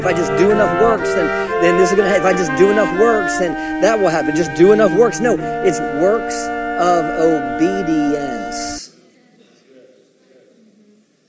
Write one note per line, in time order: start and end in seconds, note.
0.00 0.48 G3
0.00 0.51 A#3
0.00 0.49 G4
0.00 0.48 E5
0.48 0.96 F3
0.48 0.98 C4
0.48 0.98 A4
0.48 0.96 F5
0.98 1.48 G3
0.98 1.47 G4
0.98 1.47 A#4
0.98 1.48 E5
1.47 1.97 A3
1.47 2.20 F4
1.47 1.96 C5
1.47 1.97 F5
1.97 2.45 A#3
1.97 2.45 D5
1.97 2.95 G5
2.21 2.33 D#4
2.35 2.45 D4
2.45 2.93 C4
2.45 2.94 D#4
2.45 3.20 C5
2.94 3.42 D4
2.94 3.42 F4
2.94 3.44 F5
3.20 8.78 A#4
3.42 4.39 D#4
3.42 5.37 D#4
3.42 5.37 G5
4.42 5.38 D#3
5.37 8.78 A#3
5.37 8.78 D4
5.37 8.78 F5